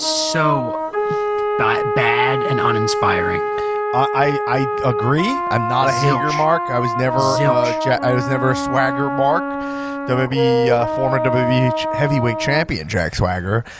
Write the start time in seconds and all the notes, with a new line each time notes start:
0.00 D#4
0.92 G#4
5.16 F4
7.05 D#4
7.96 C#4
10.31 A#3
10.80 D#4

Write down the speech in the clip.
so ba- bad and uninspiring. I, I I agree. I'm not a. Hager mark. I was never uh, ja- I was never a Swagger mark. WWE uh, former WWE heavyweight champion Jack Swagger.